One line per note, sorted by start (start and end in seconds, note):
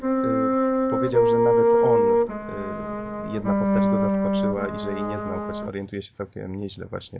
0.00 1.12 C4
1.12 2.25 A#3
2.27 3.41 G#3
3.43 4.55 G3
4.55 5.68 G#3